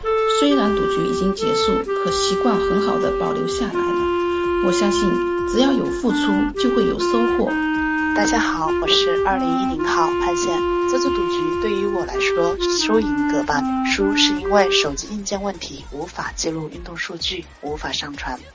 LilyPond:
\new Staff \with { instrumentName = "clarinet" } { \time 4/4 \tempo 4 = 129 a'4 g'2 a'4 | g'1 | f'1~ | f'4 d'4 g'4 f'4 |
dis'2~ dis'8 f'8 g'4 | c'4 f'2.~ | f'2 g'4 f'8 dis'8 | d'4 c'4 d'4 g'4 | }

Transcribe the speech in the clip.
虽然赌局已经结束，可习惯很好的保留下来了。我相信，只要有付出，就会有收获。大家好，我是二零一零号潘宪。这次赌局对于我来说，输赢各半。输是因为手机硬件问题无法记录运动数据，无法上传；